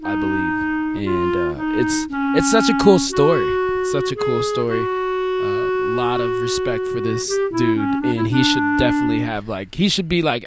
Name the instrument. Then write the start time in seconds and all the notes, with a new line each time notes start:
clarinet
0.00 D#4
1.03 F4
1.54 D#4
2.09 C#4
3.09 F#4
4.14 G#4
4.67 F#4
7.26 G4
7.50 E4
7.75 C#4
8.00 D4
8.15 E4
8.29 D4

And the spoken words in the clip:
I believe, and uh, it's it's such a cool story. It's such a cool story a lot of respect for this dude, and he should definitely have like he should be like